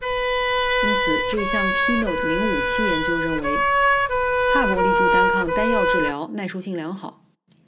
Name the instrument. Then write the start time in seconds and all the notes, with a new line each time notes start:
oboe
0.01 B4
1.36 C#5
2.05 B4
3.42 C#5
4.09 B4
4.76 A#4
5.47 B4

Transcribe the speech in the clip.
因此，这项 Keynote 零五七研究认为，帕博利珠单抗单药治疗耐受性良好，